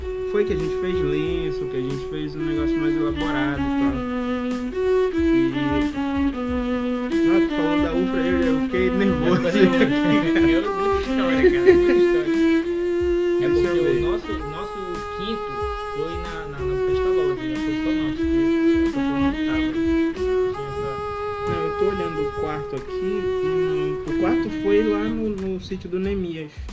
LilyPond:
\new Staff \with { instrumentName = "viola" } { \time 4/4 \tempo 4 = 76 fis'2. e'4 | d'8 cis'8 b4 fis'8 e'8 d'8 cis'8 | b4 e'8 d'8 c'4 b4 | c'8 d'8 e'8 g'8 c'8 f'4 e'8 |
f'2 dis'16 gis'4.~ gis'16~ | gis'4 fis'4 dis'4 e'4 | cis'8 dis'8 e'8 fis'8 gis'2~ | gis'4 fis'4. e'8 dis'4 | }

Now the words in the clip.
foi que a gente fez lenço, que a gente fez um negócio mais elaborado e tal. E. Não, tu falou da UFRA, eu, eu fiquei nervoso. Nervoso. aqui, é muita história, cara. Muita história. É Deixa porque eu o nosso, o nosso quinto foi na, na, na Pestalozzi, já foi só nós. A tua povo não tava. Tinha essa. Não, eu tô olhando o quarto aqui e não. O quarto foi lá no, no sítio do Nemias.